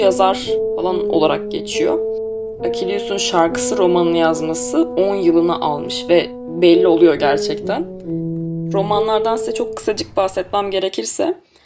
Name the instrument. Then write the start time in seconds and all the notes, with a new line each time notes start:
tuba
0.00 B3
0.45 A3
0.87 G#3
1.72 A3
2.59 A#3
3.49 B3
6.71 A3
7.17 G#3
7.62 F#3
8.04 E3
8.92 A3